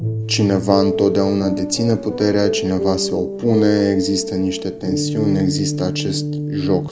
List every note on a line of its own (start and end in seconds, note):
0.00 0.69 A2
0.70 1.39 A3
1.41 1.75 D4
1.75 2.07 C#4
2.07 2.40 B3
2.40 2.75 A3
2.77 3.44 G3
3.44 4.82 A3
4.84 6.88 D3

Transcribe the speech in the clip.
Cineva întotdeauna deține puterea, cineva se opune, există niște tensiuni, există acest joc